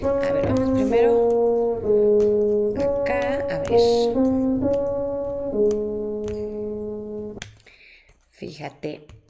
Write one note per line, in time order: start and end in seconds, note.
0.02 0.47 C#4
0.47 0.90 C4
0.90 1.82 A#3
1.83 2.75 G#3
2.76 3.68 C#4
3.70 4.14 A#3
4.14 4.60 C4
4.62 5.52 C#4
5.52 7.36 G#3